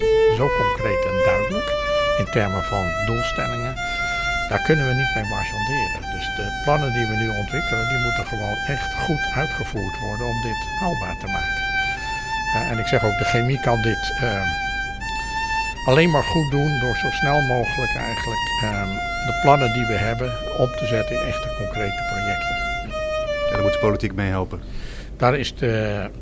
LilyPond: \new Staff \with { instrumentName = "violin" } { \time 4/4 \tempo 4 = 80 a'8 b'8 c''4 d''4 e''4~ | e''4 f''4 g''4 a''4 | g''2 f''4 g''4~ | g''4 a''2 g''4 |
a''4 f''4 g''2 | a''4 ais''4 g''4. gis''8 | ais''4 f''2 dis''4~ | dis''4 f''4. dis''8 d''4 | }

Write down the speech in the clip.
zo concreet en duidelijk in termen van doelstellingen... Daar kunnen we niet mee marchanderen. Dus de plannen die we nu ontwikkelen... die moeten gewoon echt goed uitgevoerd worden om dit haalbaar te maken. Uh, en ik zeg ook, de chemie kan dit... Uh, alleen maar goed doen door zo snel mogelijk eigenlijk um, de plannen die we hebben om te zetten in echte concrete projecten. Ja, daar moet de politiek mee helpen. Daar is de